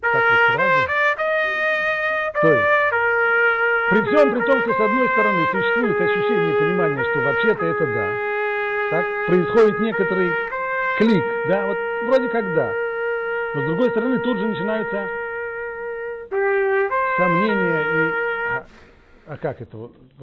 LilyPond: \new Staff \with { instrumentName = "trumpet" } { \time 4/4 \tempo 4 = 103 ais'4 c''8 d''8 dis''2 | d''4 ais'2 gis'8 ais'8 | c''4. ais'8 gis'2 | ais'4 gis'2.~ |
gis'4 ais'4 c''4 ais'4~ | ais'1~ | ais'1 | g'4 c''4 ais'2 | }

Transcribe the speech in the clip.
Так вот сразу? То есть, при всем при том, что с одной стороны существует ощущение понимания, что вообще-то это да, так, происходит некоторый клик, да, вот вроде как да. Но с другой стороны тут же начинаются сомнения и а, а как это вот,